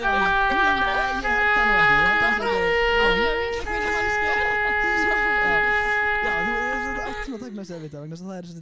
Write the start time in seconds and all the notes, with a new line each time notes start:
0.01 G4
1.22 G#4
2.40 A#4
3.65 G#4